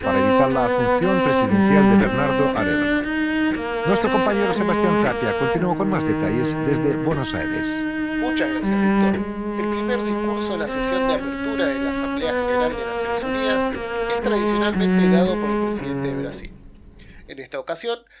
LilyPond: \new Staff \with { instrumentName = "cello" } { \time 4/4 \tempo 4 = 118 c'4 b4 c'4 g4 | c'4 d'4 dis'4 ais4 | c'8 ais8 gis4 ais4 dis4~ | dis2 dis'2~ |
dis'4 g4 gis2~ | gis4 c'4 cis'2 | b4 ais4 c'4 ais4 | gis4 fis4 gis4 cis4 | }